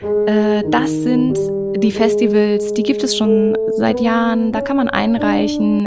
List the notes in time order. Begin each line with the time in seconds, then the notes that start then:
0.02 G#3
0.63 D#3
1.29 G3
1.94 G#3
3.23 A3
3.87 B3
4.52 C#4
5.17 D4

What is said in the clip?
äh, das sind die Festivals, die gibt es schon seit Jahren, da kann man einreichen,